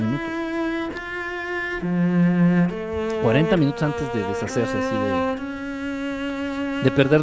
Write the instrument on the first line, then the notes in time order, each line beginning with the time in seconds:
cello
0.00 E4
0.93 F4
1.81 F3
2.69 A3
3.57 A#3
4.49 C4
5.37 C#4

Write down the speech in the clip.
minutos. 40 minutos antes de deshacerse así de, de perder